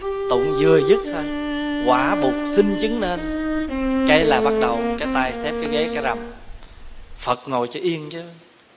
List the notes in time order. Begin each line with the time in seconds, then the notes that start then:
0.00 G4
1.04 D4
3.16 D#4
3.68 C4
4.20 A3
4.73 A#3
5.02 C4
5.27 A#3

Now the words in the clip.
Tụng vừa dứt thôi. Quả bục xin chứng nên cái là bắt đầu cái tay xếp cái ghế cái rầm phật ngồi cho yên chứ.